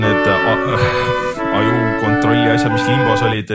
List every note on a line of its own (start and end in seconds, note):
0.00 0.35 D4
0.00 1.32 F#4
0.00 0.64 A4
0.00 1.33 D5
0.35 0.68 C#4
0.68 1.35 B3
0.68 1.35 B4
1.33 2.03 C#4
1.33 2.03 E4
1.33 2.69 A4
1.33 2.01 E5
2.02 3.33 D4
2.02 2.70 D4
2.02 2.67 F#5
2.67 3.33 B3
2.67 3.33 B4
2.67 3.33 G5